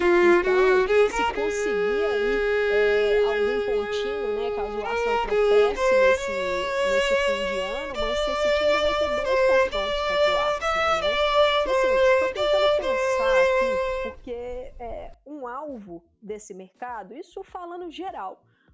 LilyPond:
\new Staff \with { instrumentName = "violin" } { \time 4/4 \tempo 4 = 136 f'4 fis'4 gis'8 ais'8 gis'4~ | gis'1~ | gis'2. ais'4 | gis'4 c''4 cis''2~ |
cis''2 d''2~ | d''4 c''4 d''2 | e''4 d''4. c''4. | d''4 c''2. | }